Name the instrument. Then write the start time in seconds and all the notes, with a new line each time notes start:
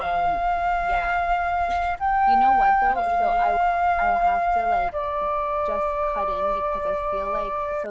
flute
0.00 F5
1.99 G5
2.95 F5
4.92 D5